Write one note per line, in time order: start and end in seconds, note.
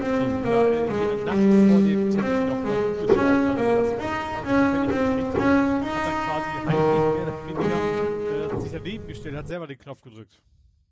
0.00 0.44 C4
0.44 0.88 A#3
0.89 1.31 G#3
1.31 2.20 G3
2.21 2.64 C4
2.64 3.09 G#3
3.15 3.56 C#4
3.56 3.99 A#3
3.99 4.43 D#4
4.44 4.88 C#4
4.90 5.35 C4
5.38 5.82 C#4
5.82 6.67 D#4
6.67 7.57 D#3
7.62 8.51 G#3